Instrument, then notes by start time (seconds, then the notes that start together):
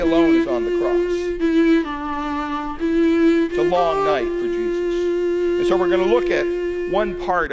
viola
0.02 E4
0.47 F4
1.40 E4
1.84 D4
2.80 E4
3.50 F4
3.75 G4
4.18 F4